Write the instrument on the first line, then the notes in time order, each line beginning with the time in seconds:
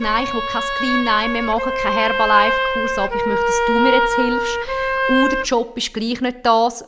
oboe
0.00 C#5
1.57 C5
3.10 A#4
4.67 C5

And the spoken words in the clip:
Nein, ich will kein Clean Nein mehr machen, kein Herbalife-Kurs, aber ich möchte, dass du mir jetzt hilfst. Uh, der Job ist gleich nicht das.